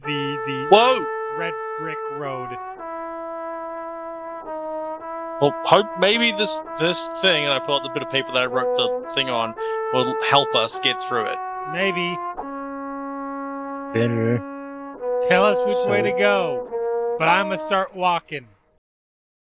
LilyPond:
\new Staff \with { instrumentName = "trombone" } { \time 4/4 \tempo 4 = 108 a'1 | fis'4 e'2. | dis'4 e'2 dis'4 | e'2.~ e'16 b8.~ |
b16 e'4 a'2 fis'8.~ | fis'4~ fis'16 f'4 cis'4.~ cis'16~ | cis'2. b4~ | b2 ais4 dis'4 | }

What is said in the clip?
the the Whoa! red brick road. Well, hope maybe this this thing, and I pull out the bit of paper that I wrote the thing on, will help us get through it. Maybe Better. tell us which way to go. But I'm gonna start walking.